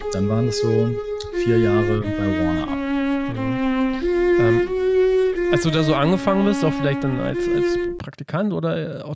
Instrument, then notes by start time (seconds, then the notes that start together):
viola
0.00 G#4
1.32 F4
2.03 D#4
2.66 C#4
3.35 C4
4.02 F4
4.66 F#4
5.34 F4
5.66 D#4
6.01 C#4
7.33 F4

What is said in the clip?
Dann waren es so vier Jahre bei Warner. Mhm. Ähm, als du da so angefangen bist, auch vielleicht dann als, als Praktikant oder äh, auch